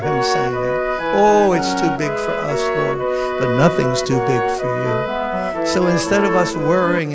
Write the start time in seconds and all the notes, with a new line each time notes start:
0.00 A#3 F#4 C#5 F#5
0.51 B3 B4 D#5
0.97 E3 E4 G#5
1.25 D#4
1.49 F#3 C#4 A#4 F#5
1.97 G#3 G#4 B4 E5
2.47 A#3 F#4 C#5
2.96 B3 B4 D#5
3.81 E5
4.08 A#3 C#5 F#5
4.57 B3 B4 D#5
4.83 A3
5.04 G#3 B3 E5
5.31 F#3
5.52 E3 E4 A4
5.80 G#4 D5
6.01 A3 A4 C#5
6.52 G#3 B4
6.81 D4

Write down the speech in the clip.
him saying that. Oh, it's too big for us, Lord, but nothing's too big for you. So instead of us worrying